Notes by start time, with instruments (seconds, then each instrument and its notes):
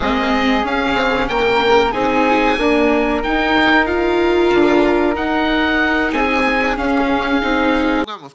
0.00 bassoon G#3, viola C4, flute G#4, oboe D#5
0.63 viola C#4, bassoon C#4, oboe F5
0.94 bassoon C4
1.28 bassoon A#3, flute A#4, oboe G5
1.92 bassoon C4, viola D#4, flute G#4, oboe G#5
2.58 viola A#3, bassoon D4, flute A#4
3.23 viola D#4, bassoon D#4, oboe G5
3.86 viola F4, oboe F5
4.53 bassoon D4
5.14 viola D#4, bassoon D#4, oboe F#5
6.12 bassoon C4, flute G#4, oboe G#5
6.76 viola C#4, bassoon C#4, oboe F5
7.41 bassoon C4, viola D#4